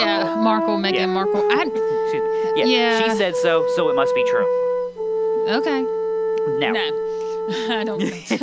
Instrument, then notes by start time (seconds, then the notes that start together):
horn
0.00 E4
0.82 F#4
1.21 G#4
1.62 A4
3.29 B4
4.96 A4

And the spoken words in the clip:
Yeah, Markle, Meghan Yeah. Markle. I Excuse me. Yeah, Yeah. she said so, so it must be true. okay. Now, No. I don't think.